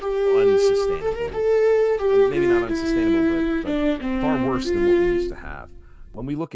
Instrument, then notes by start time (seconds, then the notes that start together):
viola
0.00 G4
1.01 A4
1.14 A#4
1.33 A4
1.98 G4
2.33 F4
2.67 E4
3.65 D4
4.00 C4
4.65 F4